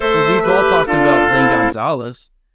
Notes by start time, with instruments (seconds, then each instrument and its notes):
0.00 bassoon A3, clarinet A4, oboe C5, flute E5
0.43 clarinet G4, oboe B4
0.86 bassoon D4, clarinet F4, oboe A4, flute F5
1.28 bassoon C4, clarinet E4